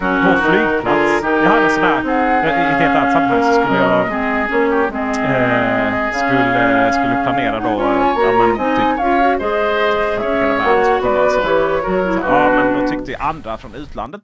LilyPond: <<
  \new Staff \with { instrumentName = "flute" } { \time 4/4 \tempo 4 = 147 ais'1~ | ais'4 fis''4 f''2~ | f''4 dis''2 cis''4 | dis''2. f''4~ |
f''2~ f''8 fis''8 gis''4 | ais''4 gis''4 f''4 dis''4~ | dis''4 e''4 fis''4 d''4 | cis''2 b'2 | }
  \new Staff \with { instrumentName = "oboe" } { \time 4/4 fis'2 gis'4 g'4~ | g'4 gis'2. | ais'2 gis'4. g'8 | gis'1~ |
gis'2. cis''4~ | cis''4 dis''4 cis''4 c''4~ | c''4 cis''2 b'4~ | b'4 ais'4 fis'2 | }
  \new Staff \with { instrumentName = "clarinet" } { \time 4/4 cis'4 dis'4 f'4 dis'4~ | dis'2 cis'2~ | cis'2 c'4 cis'4 | c'2. cis'4~ |
cis'2~ cis'8 dis'8 f'4 | fis'8 f'8 dis'4 f'8 fis'8 gis'4~ | gis'2 fis'2 | g'4 fis'8 e'8 d'2 | }
  \new Staff \with { instrumentName = "bassoon" } { \time 4/4 fis8 f8 dis4 d4 dis4~ | dis4 c'4 cis'2 | ais4 fis4 gis4 ais4 | gis2. cis4~ |
cis2. cis'4 | ais4 c'4 cis'4 gis4~ | gis4 cis'4 ais4 b4 | e4 fis4 b,2 | }
>>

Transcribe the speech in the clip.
Vår flygplats. Jag hade en sån här, i ett helt annat sammanhang så skulle jag eh, skulle, skulle planera då, eh, ja men typ från hela världen ska komma. Och så, ja men då tyckte andra från utlandet